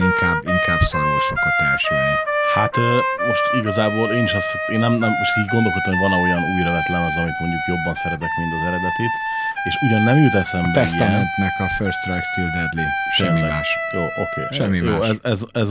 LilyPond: \new Staff \with { instrumentName = "trumpet" } { \time 4/4 \tempo 4 = 132 ais'4 dis''4 c''4 f''4 | dis''4 d''4 c''4 d''4 | dis''2. f''4 | fis''4 a''4 g''2 |
fis''4. g''8 a''2~ | a''4 g''2 fis''4 | g''2 fis''2 | g''4 e''2. | }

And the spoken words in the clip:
inkább, inkább szarul szokott elsülni. Hát most igazából én is azt, én nem, nem most így gondolkodtam, hogy van-e olyan újravett lemez, amit mondjuk jobban szeretek, mint az eredetit, és ugyan nem jut A eszembe ilyen. Testamentnek a First Strike Still Deadly. Semmi Tényleg. más. Jó, oké. Semmi Jó, más. Ez, ez, ez,